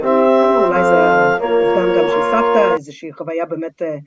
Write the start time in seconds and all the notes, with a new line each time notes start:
0.00 C4 G4 E5
0.71 F3 A4 F5
1.38 A#3 F4 C#5
2.10 F4 A#4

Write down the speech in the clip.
ואולי זה אובדן גם של סבתא, איזושהי חוויה באמת